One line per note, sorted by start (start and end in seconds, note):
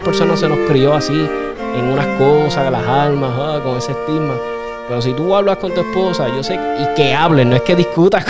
0.00 0.77 G3
0.00 0.38 G4
0.00 0.40 A#4
0.00 0.76 D5
0.38 0.75 F4
0.38 0.77 A4
0.75 1.15 C4
0.75 1.14 D#4
0.75 1.55 G4
0.75 1.54 D#5
1.15 1.54 A#3
1.15 1.56 D4
1.56 1.93 A3
1.56 2.33 C4
1.56 2.32 C5
1.56 2.74 F5
1.93 2.31 G3
2.32 3.11 F3
2.32 7.97 F4
2.32 2.71 A#4
2.73 3.12 A4
2.73 3.13 D#5
3.14 5.67 A#3
3.14 5.66 A#4
3.14 5.67 D5
5.66 6.45 A3
5.66 6.03 C5
5.66 6.40 C5
6.03 6.42 A#4
6.40 7.21 D4
6.40 7.20 A4
6.40 7.18 F5
7.20 7.97 A#3
7.20 7.97 A#4
7.20 7.97 D5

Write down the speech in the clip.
personas se nos crió así en unas cosas, las almas, ah, con ese estigma. Pero si tú hablas con tu esposa, yo sé, y que hablen, no es que discutas